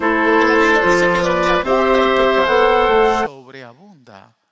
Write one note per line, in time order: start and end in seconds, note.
0.00 0.79 A3
0.00 0.80 E4
0.00 1.24 A4
0.00 1.22 C5
0.80 1.62 F3
0.80 1.62 F4
1.22 1.64 B4
1.22 1.63 D5
1.62 2.45 C4
1.62 2.47 G4
1.62 3.26 C5
1.62 2.46 E5
2.46 2.87 B3
2.46 3.26 A4
2.46 3.26 F#5
2.87 3.26 A3